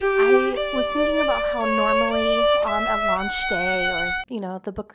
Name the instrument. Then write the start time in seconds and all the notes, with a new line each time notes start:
violin
0.00 G4
0.55 D5
1.60 C#5
2.10 D5
2.67 E5
3.18 F#5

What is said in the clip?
I was thinking about how normally on a launch day or, you know, the book